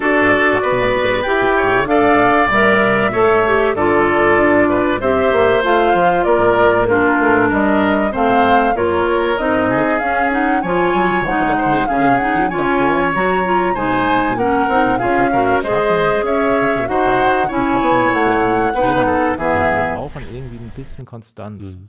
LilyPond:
<<
  \new Staff \with { instrumentName = "flute" } { \time 4/4 \tempo 4 = 96 d''2 g''4 f''4 | e''2 d''2 | e''4 f''4 d''4 ais'4 | dis''4 f''4 cis''4 dis''4 |
f''8 fis''8 gis''4 fis''4 f''8 fis''8 | gis''4 ais''4 gis''4 fis''4 | f''4 dis''4 e''4 fis''4 | gis''4 fis''2 e''4 | }
  \new Staff \with { instrumentName = "oboe" } { \time 4/4 a'4 b'4. cis''8 d''4~ | d''4 cis''4 a'4. b'8 | c''2 ais'4 f'4 | ais'4 c''4 ais'4. gis'8~ |
gis'4 cis''4. c''8 gis'4 | cis''2 c''4 ais'4 | gis'8 ais'8 c''4 cis''4 c''4 | cis''2 b'8 a'8 gis'4 | }
  \new Staff \with { instrumentName = "clarinet" } { \time 4/4 fis'2 g'4 a'4 | ais'4 a'8 g'8 f'2 | g'4 f'2 d'4~ | d'4 c'4 f'4 dis'4 |
cis'8 dis'8 f'4 dis'4 cis'8 dis'8 | f'4 fis'8 f'8 dis'4 cis'8 dis'8 | f'8 fis'8 gis'2 fis'4 | e'2 dis'4 b4 | }
  \new Staff \with { instrumentName = "bassoon" } { \time 4/4 d'4 b4 e'4 d'4 | g4 a4 d4 d'4 | c'8 ais8 a8 f8 ais4. a8 | g4 a4 ais4 c'4 |
cis'4 f8 fis8 gis4 cis4 | cis'4 fis4 gis4 ais8 c'8 | cis'4 gis4 cis'4 dis'4 | cis'8 b8 a4 b4 e4 | }
>>